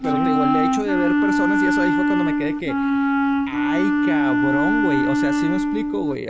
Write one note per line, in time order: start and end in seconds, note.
0.00 0.84 C4
0.84 2.61 D4
2.64 3.50 C#4
3.50 6.15 D4